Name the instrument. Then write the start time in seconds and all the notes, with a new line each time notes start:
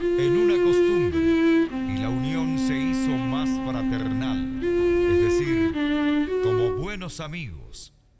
viola
0.00 F4
1.12 E4
1.70 C4
4.61 F4
5.46 E4
5.73 D4
6.27 F#4